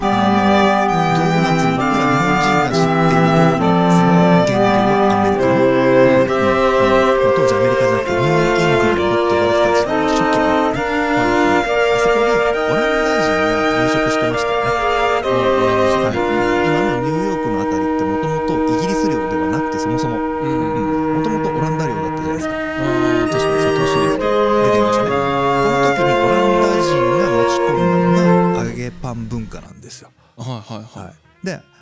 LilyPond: <<
  \new Staff \with { instrumentName = "violin" } { \time 4/4 \tempo 4 = 67 d''4 g''4 f''4 e''4 | d''2 c''4 e''4 | c''4 f''4 d''4 dis''4 | f''2 g''2 |
f''4 dis''4 f''4 g''4~ | g''1~ | g''2 ais''4 dis''4 | f''2 cis''4 c''4 | }
  \new Staff \with { instrumentName = "saxophone" } { \time 4/4 g'2 d''4 g'4 | a'4 g'2 c''4~ | c''2 ais'4 a'4 | ais'4 d''4 dis''2 |
d''4 c''4 ais'2~ | ais'1~ | ais'4 dis''4. cis''8 c''4 | cis''4 c''4. ais'4 a'8 | }
  \new Staff \with { instrumentName = "clarinet" } { \time 4/4 b4. c'4 b8 c'4~ | c'4 b4 e'4 g'4~ | g'4 f'2 dis'4 | d'8 f'8 ais'2.~ |
ais'8 gis'8 g'4 f'4 dis'4~ | dis'1~ | dis'4. f'8 g'4 gis'4~ | gis'4 f'2. | }
  \new Staff \with { instrumentName = "cello" } { \time 4/4 g4 e4 d4 e4 | f4 g4 c4 c'4 | ais4 a4 ais4 c'4 | d'4 ais4 dis'2 |
ais4 c'4 d'4 dis'4~ | dis'2. dis4~ | dis4 dis'4 dis4 gis4 | cis4 a4 ais4 f4 | }
>>